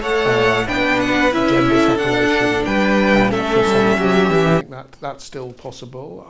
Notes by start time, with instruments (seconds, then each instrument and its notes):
0.00 cello A3, viola A4, violin C#5 F#5
0.66 cello B3, viola D4, violin B4 G5
0.99 violin F#5
1.32 cello C#4, viola E4, violin E5
1.68 violin A4
1.95 cello D4, viola D4, violin F#5
2.65 cello G3, violin B4 G5
3.27 cello A3, viola C#4, violin A4 E5
3.66 cello G3
3.97 cello F#3, violin G4
4.29 cello E3